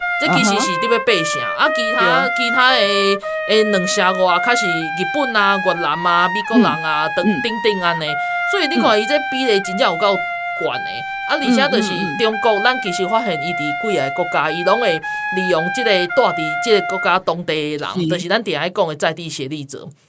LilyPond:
\new Staff \with { instrumentName = "trumpet" } { \time 4/4 \tempo 4 = 112 f''4 c''4 d''4 dis''4 | f''4 d''4 dis''2 | f''4 g''4 gis''8. g''16 ais''4 | gis''2 ais''4 f''4 |
g''2 f''2 | g''2 gis''4 g''4 | f''2. g''4 | gis''4 g''4 f''2 | }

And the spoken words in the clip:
这其实是特别八成，啊，其他其他的诶两社外，较是日本啊、越南啊、美国人啊等等等安尼，所以你看伊这比例真正有够悬的，啊，而且就是中国，咱其实发现伊伫几个国家，伊拢会利用即个带伫即个国家当地的人，就是咱底下讲的在地协力者，